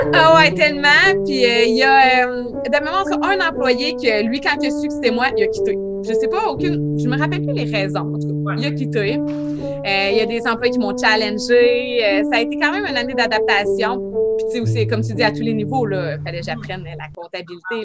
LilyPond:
\new Staff \with { instrumentName = "tuba" } { \time 4/4 \tempo 4 = 119 d8 e8 fis4 g4 a4 | b4 cis'4 d'8 cis'8 b4 | cis'4 d'4 b8 a8 g4 | a4 d2.~ |
d2 d'4 cis'4 | ais4 b2 cis'4 | d'4. cis'8 b8 a8 g4 | a4 a,4 d2 | }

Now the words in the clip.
ah ouais, tellement. Puis euh, il y a euh, de mémoire un employé que lui, quand il a su que c'était moi, il a quitté. Je sais pas, aucune. Je me rappelle plus les raisons. En tout cas, il a quitté. il y a des employés qui m'ont challengé. ça a été quand même une année d'adaptation. Sais, aussi, comme tu dis, à tous les niveaux, il fallait que j'apprenne la comptabilité,